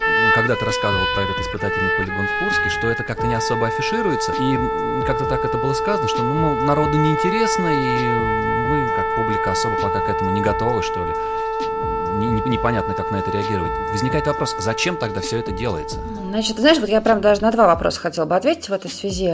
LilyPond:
\new Staff \with { instrumentName = "oboe" } { \time 4/4 \tempo 4 = 114 a'4 b'2 a'4 | gis'2 a'2~ | a'1~ | a'1~ |
a'1~ | a'1~ | a'1~ | a'1 | }